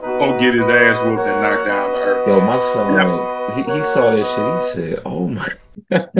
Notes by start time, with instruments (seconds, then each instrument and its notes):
0.00 bassoon B2, trombone D#4, saxophone F#4, clarinet B4
0.56 bassoon B3, trombone F#4, saxophone B4, clarinet D#5
1.13 bassoon A#3, saxophone C#5, clarinet F#5
1.66 bassoon B3, saxophone B4, clarinet D#5
3.64 bassoon A#3, saxophone C#5, clarinet F#5
4.19 bassoon B3, saxophone B4, clarinet D#5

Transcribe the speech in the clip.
Paul get his ass whooped and knocked down the earth. Yo, my son, yeah. he, he saw that shit. He said, "Oh my."